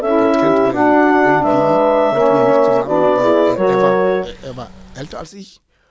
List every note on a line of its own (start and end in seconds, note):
0.00 0.71 C#4
0.00 0.73 E4
0.00 0.35 A4
0.00 0.72 E5
0.40 0.71 G4
0.71 1.42 D4
0.71 2.14 D4
0.71 1.42 F#4
0.71 1.42 F#5
1.42 2.13 G#3
1.42 2.12 B4
1.42 2.84 E5
2.12 2.84 A#3
2.12 2.85 C#4
2.12 2.83 C#5
2.85 3.57 B3
2.85 3.21 D4
2.85 3.19 F#4
2.85 3.54 D5
3.19 3.56 E4
3.19 3.55 G#4
3.54 4.27 F#3
3.54 4.27 F#4
3.54 4.27 A#4
3.54 4.25 C#5